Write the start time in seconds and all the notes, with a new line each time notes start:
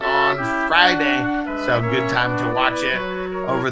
0.00 C#4 F#4 A4 E5
0.36 E4 G4
0.71 D4 F#4 F#5
1.45 G#3 B4 E5
1.80 A#3 C#4 C#5
2.17 B3 D4 F#4 D5
2.53 E4 B4
2.91 F#3 F#4 C#5
3.31 A#4
3.46 E4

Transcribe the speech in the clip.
on Friday. So good time to watch it over